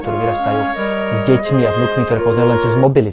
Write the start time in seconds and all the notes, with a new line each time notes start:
0.00 G#3 F4 C#5 F5
0.37 C#4
0.73 G3 A#4 D#5
1.41 G#3 G#4 C5
2.14 A#3 F4 A#4 C#5